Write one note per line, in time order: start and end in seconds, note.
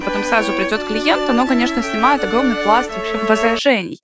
0.00 0.72 B3
0.00 0.35 D4
0.00 0.36 B4
0.00 0.72 G5
0.36 0.73 E4
0.36 0.72 C#5
0.73 1.46 D4
0.73 1.45 F#4
0.73 1.45 D5
0.73 1.81 A5
1.45 2.16 C#4
1.45 1.80 E4
1.45 2.16 E5
1.80 3.59 A4
1.80 2.15 G5
2.15 2.88 D4
2.15 2.89 D5
2.15 2.87 F#5
2.88 3.59 A3
2.88 3.59 C#5
2.88 3.59 E5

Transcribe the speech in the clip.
потом сразу придет клиент, оно, конечно, снимает огромный пласт вообще возражений.